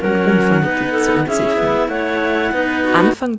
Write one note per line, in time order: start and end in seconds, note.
0.00 0.64 F#3
0.00 0.62 C#4
0.00 0.63 A#4
0.00 1.27 F#5
0.62 1.26 B3
0.62 1.25 D#4
0.62 0.91 B4
0.91 1.23 A4
1.25 1.57 C#4
1.25 2.53 E4
1.25 1.88 G#4
1.25 1.88 E5
1.57 1.88 B3
1.88 2.51 A3
1.88 2.52 C#5
1.88 3.14 F#5
2.52 3.14 B3
2.52 3.14 D#4
2.52 2.84 B4
2.84 3.14 F#4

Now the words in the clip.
und unvermittelt zu entziffern. Anfang